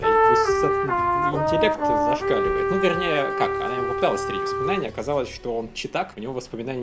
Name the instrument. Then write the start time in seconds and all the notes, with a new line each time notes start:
trombone
0.02 A4
0.45 G4
0.88 F4
1.35 D#4
1.78 D4
2.20 G4